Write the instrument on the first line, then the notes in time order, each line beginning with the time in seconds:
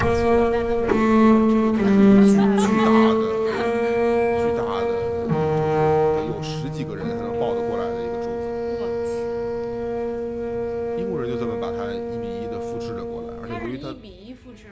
double bass
0.00 A#3
0.90 A3
1.77 G3
2.66 A3
3.55 A#3
5.29 D#3
7.03 A#3